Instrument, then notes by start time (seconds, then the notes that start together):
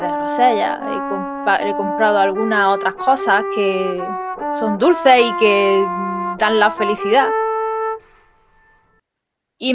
trombone
0.00 D4
0.79 C#4
1.58 D4
2.35 G4
2.98 F#4
3.17 G4
3.98 F#4
4.39 D4
4.80 E4
5.18 F4
6.40 E4
6.77 F4
6.98 G4
7.19 A4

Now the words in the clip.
de grosella, he, he comprado algunas otras cosas que son dulces y que dan la felicidad. Y